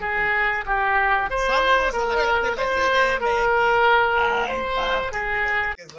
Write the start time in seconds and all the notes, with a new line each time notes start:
0.00 G#4
0.66 G4
1.30 C5
1.92 A#4
2.57 C5
3.20 A#4
4.48 C5
5.12 G#4